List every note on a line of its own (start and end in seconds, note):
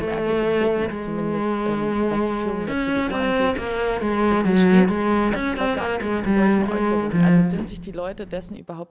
0.00 0.89 A3
0.89 2.67 G#3
2.67 3.11 C#4
3.11 3.55 C4
3.57 4.00 A#3
4.00 4.45 G#3
4.45 4.88 F#3
4.88 5.33 G#3
5.34 5.56 C#4
5.56 5.78 C4
5.78 6.00 A#3
6.01 6.23 G#3
6.25 6.66 G3
6.66 7.10 G#3
7.12 7.56 F3